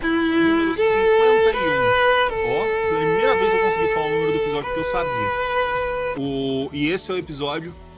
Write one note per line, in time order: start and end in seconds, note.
0.02 0.77 E4
0.77 1.53 A4
1.53 2.29 B4
2.29 4.60 A4
4.62 6.16 B4